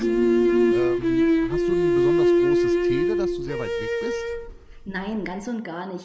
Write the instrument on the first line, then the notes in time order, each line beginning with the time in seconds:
viola
0.00 F4
1.02 E4
1.49 F4
3.48 A#4